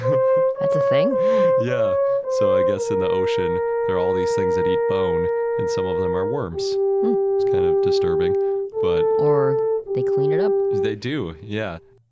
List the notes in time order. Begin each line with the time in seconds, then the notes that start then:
0.00 C5
0.55 C#5
1.10 C5
1.67 C#5
2.23 C5
2.77 A#4
6.53 G4
8.72 A4
9.86 G4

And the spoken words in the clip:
That's a thing. Yeah. So I guess in the ocean, there are all these things that eat bone, and some of them are worms. Hmm. It's kind of disturbing, but Or they clean it up. they do. Yeah.